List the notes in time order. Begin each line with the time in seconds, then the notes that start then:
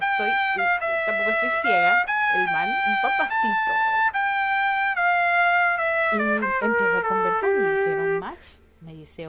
0.00 G5
0.58 F5
0.80 E5
1.63 F5
2.07 G#5
2.46 G5
3.30 A5
4.13 G5
4.95 F5
5.78 E5
6.18 D5
6.41 C5
6.61 A#4
7.02 A4
7.42 G4